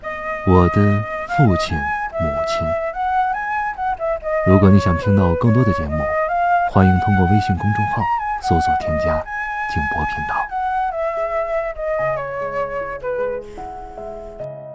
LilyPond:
\new Staff \with { instrumentName = "flute" } { \time 4/4 \tempo 4 = 143 dis''2. f''8 dis''8 | gis''4 e''2 fis''4 | gis''4 fis''8 e''8 dis''4 cis''4 | b'4 cis''4 dis''4 f''4 |
fis''2 gis''4 ais''8 gis''8 | fis''4 dis''4 gis''2~ | gis''4 fis''4 e''2 | dis''4 cis''2 b'4 | }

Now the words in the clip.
《我的父亲母亲》。如果你想听到更多的节目，欢迎通过微信公众号。搜索添加静波频道。